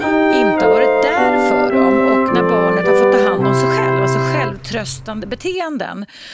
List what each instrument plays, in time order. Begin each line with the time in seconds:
0.00 trombone D#4, tuba D#4, horn G4, trumpet G5
0.55 tuba A3, horn C5, trumpet F5
1.14 tuba B3, trombone D4, horn G4
1.69 tuba C4, trombone C4, trumpet E5
2.27 tuba F3, horn A4, trumpet D5
2.81 tuba G3, trombone B3, horn G4
3.37 tuba C3, trombone E4, trumpet C5